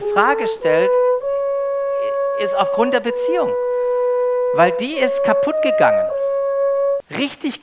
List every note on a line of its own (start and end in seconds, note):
0.00 0.26 G#4
0.26 0.56 A4
0.61 1.20 B4
1.20 3.04 C#5
3.05 4.89 B4
4.92 5.50 C#5
5.50 6.09 D#5
6.09 7.00 C#5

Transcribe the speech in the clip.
Frage stellt, ist aufgrund der Beziehung. Weil die ist kaputt gegangen. Richtig